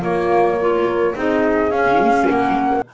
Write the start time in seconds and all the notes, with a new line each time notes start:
0.00 A#3 F4 C#5
0.59 F4 A#4
1.14 C4 D#4 G#4 D#5
1.70 C#4 F5
2.28 A#3 A#4 F#5